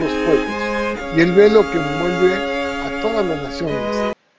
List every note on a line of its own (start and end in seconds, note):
0.00 0.46 C4
0.00 0.50 D#4
0.00 0.48 G#4
0.00 0.95 G#5
0.46 0.95 G#3
0.46 3.90 G#4
0.46 0.97 C5
0.95 3.68 C#4
0.95 3.66 C#5
0.95 3.63 F5
3.66 4.13 G#3
3.66 4.13 B4
3.66 4.13 D#5
3.90 4.13 F#4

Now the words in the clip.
los pueblos, y el velo que envuelve a todas las naciones.